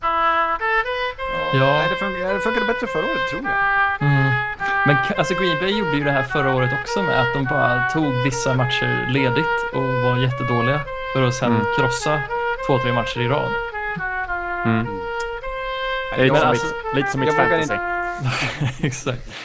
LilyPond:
\new Staff \with { instrumentName = "oboe" } { \time 4/4 \tempo 4 = 105 e'4 a'8 b'8 c''2 | b'4 c''4 g'4 gis'4 | g'4 c''4 ais'8 gis'8 fis'8 gis'8 | ais'4 fis'4 b'8 ais'8 gis'4 |
ais'4 b'4 cis''4 c''4 | ais'4 gis'8 ais'8 c''4 ais'4 | gis'8 fis'8 f'4 ais'4 c''4~ | c''8 ais'4 a'16 g'16 a'4 f'4 | }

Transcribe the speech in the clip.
Ja, Ja. Nej, det, funkar, det funkade bättre förra året, tror jag. Mm. Men alltså Green Bay gjorde ju det här förra året också med att de bara tog vissa matcher ledigt och var jättedåliga för att sen Mm. krossa två, tre matcher i rad. Nej, Det är lite, som alltså, mitt, lite som mitt fantasy. Exakt.